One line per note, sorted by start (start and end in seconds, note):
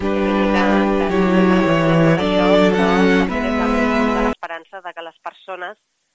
0.00 1.07 G3
0.00 1.10 D4
0.00 2.16 G4
0.00 1.09 B4
1.08 1.63 F#3
1.08 2.19 E4
1.08 2.17 C#5
1.66 2.19 E3
2.16 3.28 F#3
2.16 2.74 D4
2.16 3.25 A4
2.16 2.72 D5
2.72 3.29 C#4
2.72 3.27 F#5
3.27 4.33 G#3
3.27 4.33 B3
3.27 4.33 B4
3.27 4.33 E5